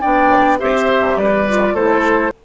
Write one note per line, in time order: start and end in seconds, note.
0.00 0.61 B3
0.00 0.58 D4
0.00 0.58 D5
0.00 0.58 G5
0.58 1.16 C4
0.58 1.45 G4
0.58 1.17 C5
0.58 1.17 E5
1.16 1.73 G3
1.16 1.74 B4
1.16 1.74 D5
1.48 1.76 F4
1.73 2.31 A3
1.73 2.31 E4
1.73 2.31 A4
1.73 2.31 C5